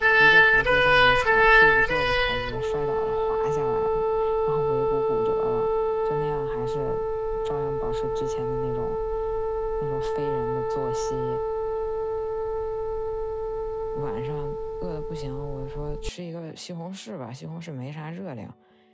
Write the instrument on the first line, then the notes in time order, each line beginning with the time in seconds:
oboe
0.00 A4
0.65 B4
1.25 A4
1.89 B4
2.51 A4